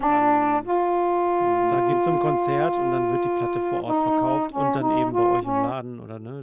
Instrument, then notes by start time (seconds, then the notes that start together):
saxophone
0.00 D4
0.63 F4
3.85 D#4
4.50 C#4
4.79 D#4
5.11 F4
5.42 C#4